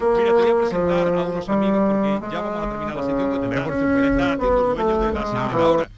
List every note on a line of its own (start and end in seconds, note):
0.00 0.71 A#3
0.71 1.44 F3
1.47 2.20 G3
2.20 2.93 G#3
2.93 3.67 C#3
3.67 4.38 C#4
4.38 4.75 B3
4.77 5.13 A3
5.13 5.49 G#3
5.51 5.84 E3